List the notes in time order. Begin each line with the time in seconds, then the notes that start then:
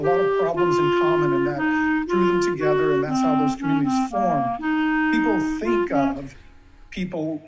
0.00 G4
0.54 F4
1.54 D#4
2.06 F4
2.57 F#4
3.05 C4
3.58 C#4
3.82 C4
4.10 A#3
4.59 D#4
5.63 F4
5.88 C#4